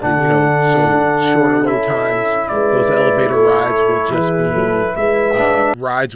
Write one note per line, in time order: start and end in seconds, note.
0.00 0.85 D3
0.00 1.64 D4
0.00 2.50 A4
0.00 1.66 F#5
0.85 1.67 D4
1.65 2.50 C#4
1.65 5.35 E4
1.65 2.48 E5
2.48 3.32 G#3
2.48 3.31 B4
2.48 3.29 D5
3.29 4.08 A3
3.29 4.13 A4
3.29 4.11 C#5
4.08 4.49 E3
4.08 4.52 G#4
4.08 4.95 B4
4.52 4.95 F#3
4.52 4.93 A4
4.96 5.74 G#3
4.96 5.74 B4
4.96 5.74 E5
5.37 5.74 D4